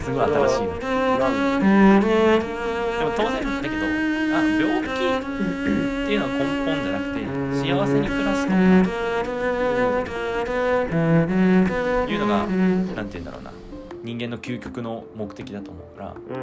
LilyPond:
\new Staff \with { instrumentName = "cello" } { \time 4/4 \tempo 4 = 149 ais2 c'4 cis'4 | g4 a4 ais2 | c'8 cis'8 dis'2. | c'4 cis'2.~ |
cis'2 cis2 | cis'4 fis4 ais4 b4~ | b4 ais4 b4 e4 | fis4 b4 gis4 fis4 | }